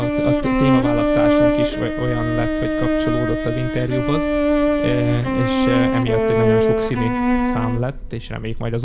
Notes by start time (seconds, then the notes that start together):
0.00 D4
0.43 C4
0.83 D4
1.71 D#4
3.89 D4
5.23 C4
6.06 A3
6.94 B3